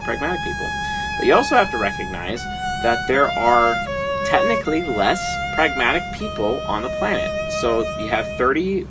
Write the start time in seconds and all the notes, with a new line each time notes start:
0.00 G#5
2.35 F#5
3.12 F5
3.86 C#5
4.65 F5
6.19 D#5